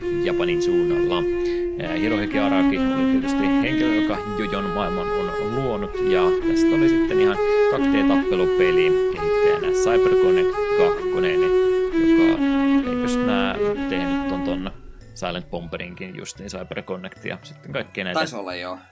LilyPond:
\new Staff \with { instrumentName = "viola" } { \time 4/4 \tempo 4 = 131 f'1 | dis'4 cis'4 c'4 cis'4 | dis'4 gis'2.~ | gis'4 fis'4 e'4. fis'8 |
gis'4 cis'4 fis'2 | gis'4 fis'2 gis'4 | fis'2 e'4 cis'4 | b4. gis8 cis'2 | }